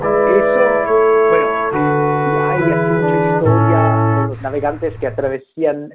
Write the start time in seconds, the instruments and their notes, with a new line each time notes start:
0.00 tuba G#3, trombone E4, horn B4, trumpet D5
0.85 tuba A3, horn A4, trumpet C#5
1.71 tuba D3, trombone F#4, trumpet B4
2.56 tuba E3, trombone E4, horn G#4
3.01 trombone D4
3.44 tuba A2, trombone C#4, horn E4, trumpet A4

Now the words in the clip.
Eso, bueno, y hay así mucha historia con los navegantes que atravesían